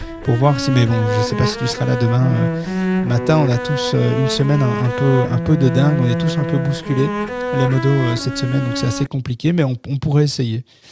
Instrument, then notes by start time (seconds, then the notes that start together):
cello
0.00 E4
0.23 D#4
0.44 C#4
0.87 B3
1.30 G#3
1.52 A#3
1.75 B3
2.19 E3
2.66 F#3
3.06 B2
3.53 B3
3.94 A3
4.41 G#3
4.85 B3
5.28 E3
6.84 G#3
7.28 B3
7.73 E4
8.17 C#4